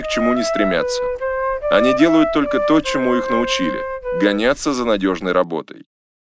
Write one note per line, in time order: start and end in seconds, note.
0.00 0.35 D#5
0.35 0.76 E5
0.77 1.18 B4
1.20 1.60 C5
1.61 1.98 D5
1.98 2.39 E5
2.41 2.82 D5
2.83 4.01 C5
4.01 4.42 B4